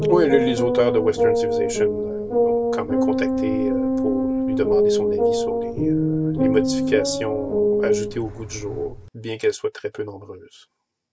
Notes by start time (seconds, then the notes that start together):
0.00 G#3
0.29 A#3
0.56 B3
1.17 A#3
1.74 G#3
2.30 A#3
2.88 C4
4.63 G#3
5.17 A#3
5.77 D#3
6.37 C4
6.93 C#4
7.49 G#3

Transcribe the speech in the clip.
Oui, les, auteurs de Western Civilization euh, ont quand même contacté euh, pour lui demander son avis sur les, les modifications ajoutées au goût du jour, bien qu'elles soient très peu nombreuses.